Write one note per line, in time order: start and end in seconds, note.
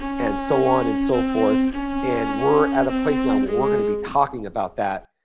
0.00 1.12 C#4
1.12 1.70 C4
1.73 2.88 C#4
2.88 3.46 C4
3.47 4.05 G#3